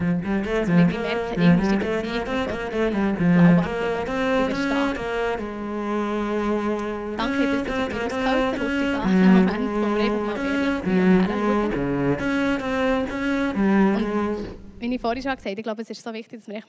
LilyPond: \new Staff \with { instrumentName = "cello" } { \time 4/4 \tempo 4 = 133 f8 g8 a8 f8 ais4 f8 g8 | a8 ais8 c'8 ais8 a8 g8 f4 | ais4 c'4 cis'4 ais4 | gis1 |
cis'4 c'8 ais8 c'4 cis'4 | fis4 gis2 cis'4 | fis4 gis4 cis4 cis'4 | c'4 cis'4 g4 gis4 | }